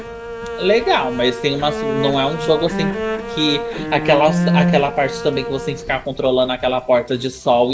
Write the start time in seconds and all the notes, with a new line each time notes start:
0.00 A#3
1.61 A3
2.13 A#3
2.70 G3
2.93 A3
3.19 A#3
3.77 D#3
4.26 F3
4.80 A#3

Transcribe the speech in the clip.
legal, mas tem uma não é um jogo assim que aquela, aquela parte também que você tem que ficar controlando aquela porta de sol